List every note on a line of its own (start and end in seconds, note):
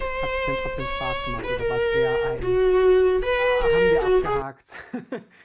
0.00 0.79 C5
0.79 1.39 C#5
1.43 1.59 B4
1.59 2.39 A#4
2.42 3.22 F#4
3.22 3.61 B4
3.61 4.02 A#4
4.02 4.22 F#4
4.24 4.42 G#4